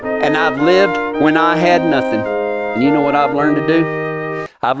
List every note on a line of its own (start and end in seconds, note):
0.00 0.58 C4
0.00 0.57 D#4
0.00 0.55 A4
0.00 0.57 D#5
0.55 1.14 D4
0.55 1.14 F4
0.55 1.68 A#4
0.55 1.13 F5
1.13 1.69 D#4
1.13 2.82 D#4
1.13 2.24 G5
1.68 2.24 C4
1.68 2.80 C5
2.24 2.80 G#3
2.24 3.36 F5
2.81 3.36 A#3
2.81 3.36 D4
2.81 4.46 A#4
3.36 4.46 D#3
3.36 4.46 G4
3.36 4.46 D#5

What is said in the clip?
and I've lived when I had nothing. And you know what I've learned to do? I've